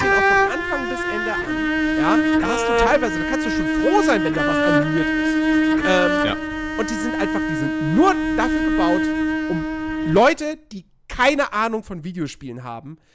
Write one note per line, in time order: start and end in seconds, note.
0.00 0.48 G4
0.48 1.45 F4
1.45 2.42 D#4
2.42 2.89 A#3
2.89 4.34 D#4
4.35 4.83 D4
4.83 5.79 D#4
5.80 6.28 D4
6.29 10.16 D#4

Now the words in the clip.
du ihnen auch von Anfang bis Ende an. Ja, da hast du teilweise, da kannst du schon froh sein, wenn da was animiert ist. Ähm, Ja. und die sind einfach, die sind nur dafür gebaut, um Leute, die keine Ahnung von Videospielen haben,